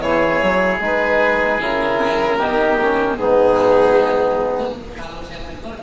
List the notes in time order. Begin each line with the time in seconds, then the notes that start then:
0.00 E3 E4 G#4 C#5
0.42 F#3
0.80 G#3 D#4 B4
1.59 C#3 E4 A#4
2.37 D#3 D#4 G4
2.81 C#4
3.15 G#2 B3 D#4 G#4